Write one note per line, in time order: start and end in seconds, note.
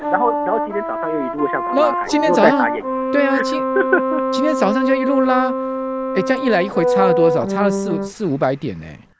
0.00 0.69 D4
0.69 1.38 E4
1.38 2.07 F4
2.10 2.79 D4
2.79 6.71 C4
6.71 7.40 B3
7.42 8.11 G3